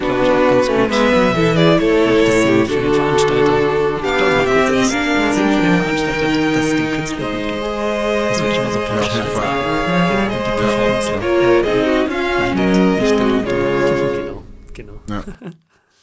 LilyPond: <<
  \new Staff \with { instrumentName = "violin" } { \time 4/4 \tempo 4 = 134 b'2 e''4. d''8 | cis''2 a'2~ | a'4 f''4 e''8 dis''8 f''4 | g''1 |
dis''1~ | dis''4 f''2 dis''4~ | dis''4 cis''4 dis''4 f''4 | dis''2 cis''2 | }
  \new Staff \with { instrumentName = "violin" } { \time 4/4 fis'2 b'4 a'8 gis'8 | a'4. g'8 fis'2~ | fis'4 g'2 ais'4~ | ais'1 |
c''1~ | c''4 cis''2 c''4~ | c''4 ais'4 gis'8 fis'8 f'4 | ais'4 gis'8 fis'8 f'2 | }
  \new Staff \with { instrumentName = "viola" } { \time 4/4 d'4. cis'8 b4 e'4~ | e'2 d'2~ | d'2 c'4 d'4~ | d'4 dis'2.~ |
dis'4 gis'2.~ | gis'1~ | gis'4 f'4 dis'4 cis'4~ | cis'4 c'4 gis2 | }
  \new Staff \with { instrumentName = "cello" } { \time 4/4 b4. a8 gis8 fis8 e4 | a4 a,4 d2~ | d4 b4 c'4 ais8 gis8 | g8 f8 dis2. |
gis1~ | gis4 cis8 dis8 f8 g8 gis4~ | gis4 ais4 c'4 cis'4 | fis4 gis4 cis2 | }
>>